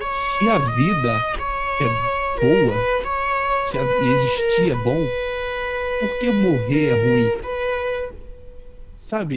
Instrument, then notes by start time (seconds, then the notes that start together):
viola
0.00 C#5
0.67 D#5
1.39 C#5
2.37 A#4
2.69 B4
3.04 C#5
3.72 B4
4.37 A#4
4.73 B4
6.72 A#4
7.43 B4